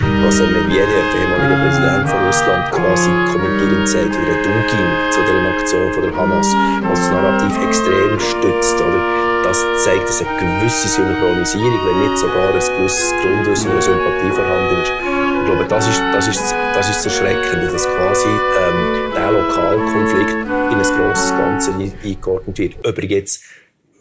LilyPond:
<<
  \new Staff \with { instrumentName = "oboe" } { \time 4/4 \tempo 4 = 88 dis''4 c''4 f''4 dis''4 | cis''2 c''2~ | c''4 ais'4 c''4 dis''4 | d''2. g''4 |
fis''4 ais''4 gis''2 | fis''8 gis''2~ gis''8 fis''4 | gis''4 fis''4 d''2 | e''4 cis''4 b'4 a'4 | }
  \new Staff \with { instrumentName = "oboe" } { \time 4/4 ais'4 gis'2 g'4 | gis'4 ais'4 gis'2~ | gis'4 ais'4 a'8 ais'8 c''4 | ais'1~ |
ais'4 dis''2 gis'4 | cis''4 dis''4 cis''8 b'8 a'4 | b'4 cis''4 b'2~ | b'4 a'4 fis'2 | }
  \new Staff \with { instrumentName = "clarinet" } { \time 4/4 dis'2 cis'8 c'8 ais4 | f'4 dis'2.~ | dis'4. cis'8 c'4. f'8~ | f'2. dis'4~ |
dis'4 fis'2 f'4 | fis'2 f'4 cis'4 | b4 fis'2. | e'2 d'4 cis'4 | }
  \new Staff \with { instrumentName = "double bass" } { \time 4/4 g4 gis4 cis4 dis4 | f4 g4 gis2~ | gis4 g4 f8 g8 a4 | ais2. dis'4~ |
dis'4. cis'8 b4. gis8 | ais4 b4 cis'4 fis4 | gis4 ais4 b4. a8 | gis4 a4 b4 fis4 | }
>>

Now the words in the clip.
was ein Medvedev, ehemaliger Präsident von Russland, quasi kommentierend sagt, oder ein Dugin zu dieser Aktion von der Hamas, was das Narrativ extrem stützt, oder? Das zeigt, dass eine gewisse Synchronisierung, wenn nicht sogar ein gewisses Grundwissen oder Sympathie vorhanden ist. Und ich glaube, das ist, das ist, das ist das Erschreckende, dass quasi, ähm, der Lokalkonflikt in ein grosses Ganze eingeordnet wird. Ob er jetzt äh,